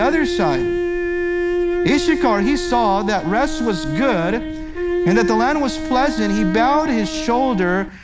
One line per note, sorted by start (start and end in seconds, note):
0.00 3.14 F4
3.15 4.73 D#4
4.74 5.53 F4
5.53 7.88 D#4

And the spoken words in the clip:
other side. Issachar, he saw that rest was good and that the land was pleasant. He bowed his shoulder